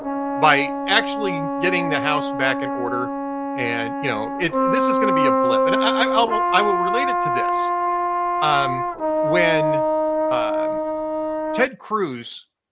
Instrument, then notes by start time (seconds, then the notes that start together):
trombone
0.00 C#4
4.48 C4
6.29 F4
8.98 D#4